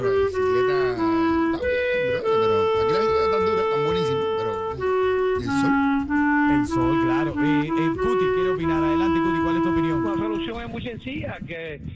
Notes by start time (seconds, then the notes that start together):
0.00 G4
0.30 F#4
0.94 E4
1.59 B4
2.22 A4
4.77 F#4
5.43 C#4
6.06 D4
6.67 E4
7.32 D4
7.66 E4
7.94 F#4
8.59 E4